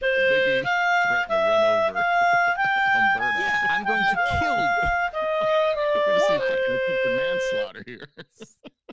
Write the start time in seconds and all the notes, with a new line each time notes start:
0.01 C5
0.64 F5
1.28 E5
1.94 F5
2.56 G5
3.19 G#5
3.83 G5
4.15 F5
5.12 D#5
5.75 D5
6.39 C5